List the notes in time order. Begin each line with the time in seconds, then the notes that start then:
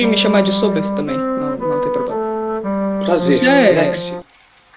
0.00 G3
1.05 C4
1.59 B3
2.08 A3
2.62 G3
3.16 F3